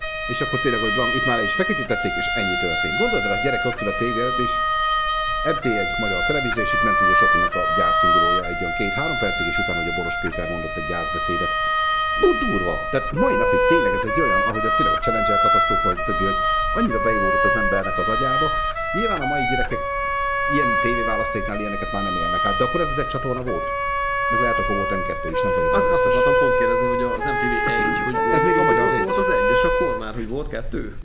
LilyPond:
\new Staff \with { instrumentName = "oboe" } { \time 4/4 \tempo 4 = 64 dis''2 f''2 | dis''2 f''4 d''4 | dis''4 f''2 dis''4~ | dis''2 b'4 cis''8 dis''8 |
e''4 dis''4 cis''4 dis''4 | e''8 fis''8 cis''2 dis''4~ | dis''4 cis''2 b'4~ | b'4 gis'4 a'4 b'4 | }